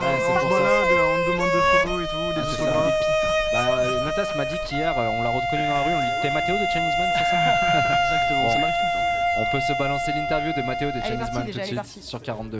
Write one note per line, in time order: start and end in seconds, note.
0.00 1.38 C5
1.38 1.85 C#5
1.87 4.68 D#5
4.70 11.48 F5